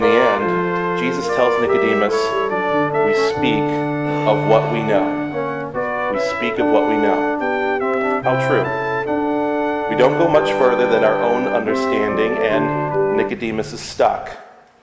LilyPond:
<<
  \new Staff \with { instrumentName = "trumpet" } { \time 4/4 \tempo 4 = 144 d''4 c''2 d''4 | e''4 cis''4 d''4 e''4 | fis''1~ | fis''4.~ fis''16 d''4 e''4 fis''16~ |
fis''4.~ fis''16 g''4 e''4 g''16~ | g''8. a''4 fis''2~ fis''16~ | fis''8. g''2.~ g''16 | e''4 d''4 c''4 b'4 | }
  \new Staff \with { instrumentName = "horn" } { \time 4/4 ais'4 a'2 ais'4~ | ais'4 a'2.~ | a'1~ | a'8. cis''4 b'4. a'8.~ |
a'4.~ a'16 g'2 c''16~ | c''8. a'2.~ a'16~ | a'8. b'2.~ b'16 | g'4 a'4 g'8 fis'8 g'4 | }
  \new Staff \with { instrumentName = "trombone" } { \time 4/4 f'1 | g'4 e'4 d'4. cis'8 | d'1~ | d'8. cis'4 fis'4 e'4 d'16~ |
d'2~ d'8. c'8 d'8 e'16~ | e'4.~ e'16 d'2~ d'16~ | d'1 | c'4. a8 d'2 | }
  \new Staff \with { instrumentName = "tuba" } { \time 4/4 ais4 f2 ais4 | g4 a8 g8 fis8 d8 a4 | d2.~ d8. d'16~ | d'8. ais4 b4 cis'4 d'16~ |
d'4.~ d'16 b4 c'4 c16~ | c8. cis'4 d'2 d16~ | d8. g2.~ g16 | c'4 fis4 d4 g4 | }
>>